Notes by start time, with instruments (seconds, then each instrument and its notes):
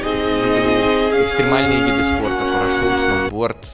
0.00 cello C4, viola D#4, violin G#4 D#5
1.11 viola C#4, cello C#4, violin F5
2.23 cello A#3, violin F#4 F#5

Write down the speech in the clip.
люблю экстремальные виды спорта, парашют, сноуборд.